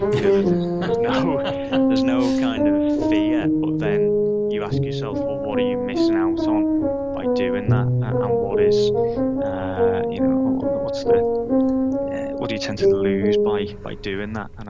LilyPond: \new Staff \with { instrumentName = "tuba" } { \time 4/4 \tempo 4 = 141 gis8 g8 f4 ais8 c'8 cis'4 | c'2 d'4 dis'4 | dis4 gis2 cis4 | cis'4 b4 e'4 dis'4 |
cis'4 b4 b,4 b8 ais8 | gis4 ais8 c'8 cis'4 ais4 | c'4 cis'4 ais4 c'4 | cis'2 g4 gis4 | }